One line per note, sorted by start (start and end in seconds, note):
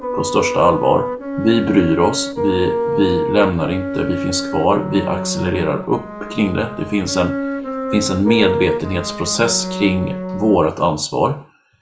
0.00 1.18 B3
1.18 2.35 C#4
2.35 3.52 A#3
3.54 4.67 C#4
4.67 5.85 F#3
5.90 7.04 G#3
7.04 7.62 C#4
7.62 8.21 C4
8.24 8.81 A#3
8.81 9.40 G#3
9.40 10.58 F#3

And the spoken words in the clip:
på största allvar. Vi bryr oss, vi, vi lämnar inte, vi finns kvar, vi accelererar upp kring det. Det finns en, finns en medvetenhetsprocess kring vårt ansvar.